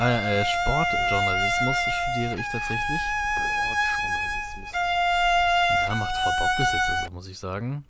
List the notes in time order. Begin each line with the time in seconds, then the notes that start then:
0.00 F5
2.37 G#5
4.72 F5
5.89 F#5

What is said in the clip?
Ah, äh, Sportjournalismus studiere ich tatsächlich. Sportjournalismus. Ja, macht voll Bock bis jetzt, also muss ich sagen.